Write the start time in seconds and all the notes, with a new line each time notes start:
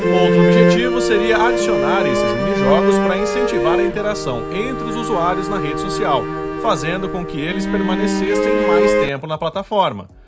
0.00 F3 F4 A4 C5
0.78 A#3 A#4 D5
1.58 G#3
2.37 G3 G4
3.12 A#3 G#4
3.52 F4
3.92 D#3 G4 D#5
7.47 G3 D#4
8.28 G#3 G#4 C5